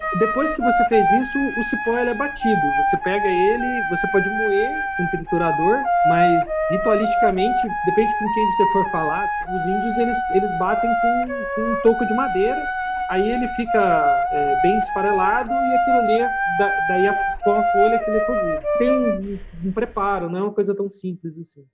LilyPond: \new Staff \with { instrumentName = "flute" } { \time 4/4 \tempo 4 = 100 dis''4 f''8 g''8 gis''2 | g''4 gis''4 g''2~ | g''8. gis''4 f''4 dis''4 f''16~ | f''16 fis''8 gis''4 ais''4 gis''4 fis''16~ |
fis''4.~ fis''16 f''4 cis''4 fis''16~ | fis''2~ fis''8. f''4 fis''16~ | fis''8. gis''4 f''4~ f''16 g''4~ | g''4 f''4 dis''4 d''4 | }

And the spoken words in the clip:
Depois que você fez isso, o cipó ele é batido. Você pega ele, você pode moer com um triturador, mas ritualisticamente, depende com quem você for falar, os índios eles, eles batem com, com um toco de madeira aí ele fica é, bem esfarelado e aquilo ali, é, da, daí a, com a folha que ele é cozido. Tem um, um, um, preparo, não é uma coisa tão simples assim.